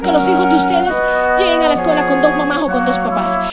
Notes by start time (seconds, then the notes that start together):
0.00 F#3 C#4 A#4 F#5
0.84 B3 F#4 D#5
1.75 F3 G#4 C#5
2.66 F#3 A#3 F#4
3.09 E4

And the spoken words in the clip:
que los hijos de ustedes lleguen a la escuela con dos mamás o con dos papás,